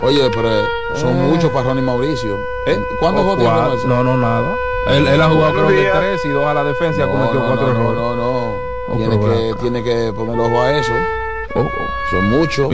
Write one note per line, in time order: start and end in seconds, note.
0.00 1.18 A#4
1.18 10.30 B4
10.31 11.48 A4
11.48 12.66 C#5